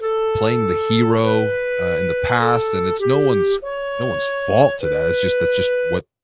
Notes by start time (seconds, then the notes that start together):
0.00 A4
1.23 B4
2.40 A4
2.99 G4
3.61 C#5
4.81 B4